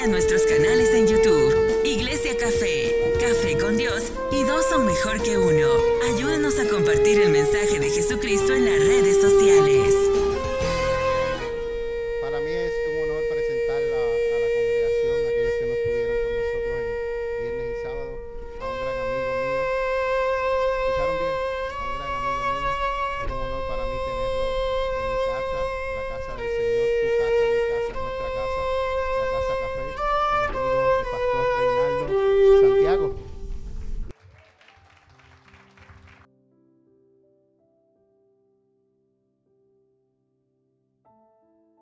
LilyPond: \new Staff \with { instrumentName = "viola" } { \time 4/4 \tempo 4 = 58 a'2 ais'2 | c''4 ais'4 gis'2 | g'2 c''4 ais'4~ | ais'1~ |
ais'2 c''2~ | c''4 cis''4. c''4.~ | c''4. ais'4. c''4~ | c''4 d''8 c''8 b'4 g'4 | }